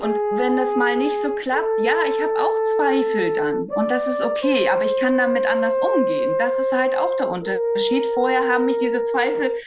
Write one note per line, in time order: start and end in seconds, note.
0.00 1.45 G#4
1.52 3.69 A4
3.69 4.42 D5
4.42 7.38 C5
7.42 9.63 A#4